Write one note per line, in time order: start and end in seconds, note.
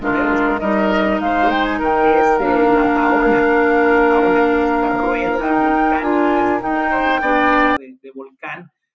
0.00 0.60 G#3
0.00 0.60 D4
0.00 0.60 F4
0.00 0.59 A#4
0.59 1.20 G3
0.59 2.40 D#4
0.59 1.20 A#4
0.59 1.19 D#5
1.20 1.80 G#3
1.20 1.78 C5
1.20 1.49 F5
1.49 1.64 G5
1.64 1.79 G#5
1.78 2.40 D#3
1.78 6.88 A#4
1.78 2.39 G5
2.39 5.38 A#3
2.39 5.40 D4
2.39 5.38 F5
5.38 5.99 D#4
5.38 6.02 D#4
5.38 6.00 G5
6.01 6.61 D4
6.01 6.59 F4
6.01 6.61 G#5
6.59 7.20 D#4
6.59 7.21 D#4
6.59 7.77 G5
6.91 7.21 C5
7.21 7.77 B3
7.21 7.77 D4
7.21 7.77 D5